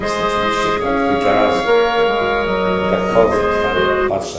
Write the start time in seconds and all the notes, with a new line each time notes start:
0.00 G#3 G#4 C5 D#5
0.80 C#4 C#5 F5
1.22 C4
1.64 A#3 A#4
2.07 G#3
2.45 F#3 D#5
3.28 G#3 G#4 C5
3.71 F#4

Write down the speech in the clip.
jest oczywiście nawet kilka razy. Nawet jak chodzę, wstaję, patrzę